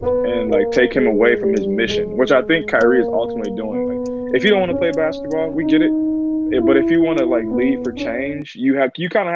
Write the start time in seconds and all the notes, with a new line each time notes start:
0.02 B3
0.49 A#3
0.94 G#3
1.41 G3
1.87 G#3
2.78 A#3
3.72 B3
4.70 C#4
5.61 D#4
6.58 E4
7.50 B3
7.96 C#4